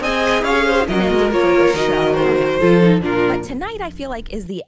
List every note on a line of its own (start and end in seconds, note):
0.00 0.42 C4
0.00 0.88 G#4
0.00 0.43 D#5
0.00 0.43 G#5
0.42 0.85 C#4
0.42 0.65 C#5
0.42 0.86 F5
0.65 0.87 C5
0.87 1.09 F#3
0.87 1.31 F#4
0.87 2.58 A#4
0.87 1.31 D#5
1.10 1.31 G#3
1.31 1.73 A#3
1.31 1.74 F4
1.31 1.75 C#5
1.73 2.59 D#3
1.73 2.60 F#4
1.73 2.14 D#5
2.14 3.00 C5
2.58 3.01 F3
2.58 2.81 F4
2.58 3.01 A4
2.81 3.01 D#4
3.01 3.44 A#2
3.01 3.44 D4
3.01 3.47 F4
3.01 3.47 A#4